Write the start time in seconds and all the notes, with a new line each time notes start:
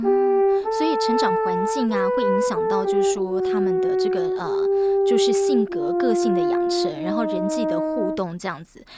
0.02 G4
0.63 A4
1.89 B4
2.53 A4
2.84 G4
3.16 F#4
4.43 G4
5.68 F4
6.92 D#4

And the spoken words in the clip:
嗯，所以成长环境啊，会影响到，就是说他们的这个呃，就是性格、个性的养成，然后人际的互动这样子。